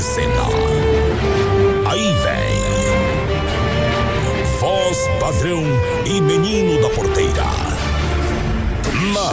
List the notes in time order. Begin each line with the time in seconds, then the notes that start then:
0.00 B4
0.46 A4
1.20 G4
1.89 D5
2.34 C5
3.28 D5
4.22 C5
5.62 B4
6.07 G4
6.51 A4
7.00 G4